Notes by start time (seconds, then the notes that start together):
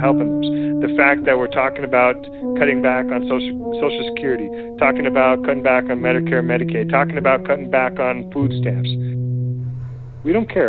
0.00 D4
1.23 C#4
2.41 B3
3.59 A#3
4.81 B3
5.98 E3
7.18 F#3
8.40 B2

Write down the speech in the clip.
helping those. The fact that we're talking about cutting back on social social security, talking about cutting back on Medicare, Medicaid, talking about cutting back on food stamps. We don't care